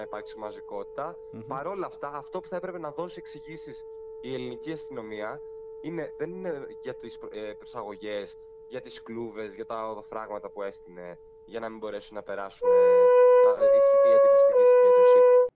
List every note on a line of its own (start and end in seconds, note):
0.00 12.61 A4
12.61 13.57 B4
13.58 14.52 C#5
14.52 15.47 B4